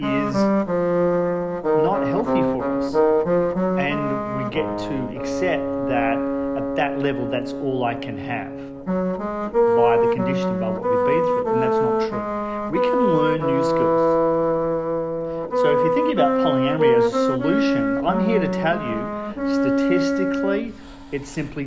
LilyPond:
\new Staff \with { instrumentName = "bassoon" } { \time 4/4 \tempo 4 = 93 gis8 g8 f4. dis8 cis8 c8 | cis8 dis8 f8 fis8 gis4 gis,4 | cis1~ | cis4.~ cis16 fis8 gis8 ais4 fis16~ |
fis8. b4 a4 gis4 b16~ | b8. e2.~ e16 | b4 c'4 ais8 c'8 cis'4 | fis4 gis4 cis'2 | }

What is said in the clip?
is not healthy for us and we get to accept that at that level, that's all I can have by the conditioning, by what we've been through. And that's not true. We can learn new skills. So if you're thinking about polyamory as a solution, I'm here to tell you statistically, it simply